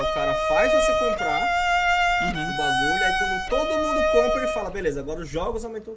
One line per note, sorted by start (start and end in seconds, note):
0.00 1.15 D#5
1.17 2.33 F5
2.34 3.49 F#5
3.50 4.66 D#5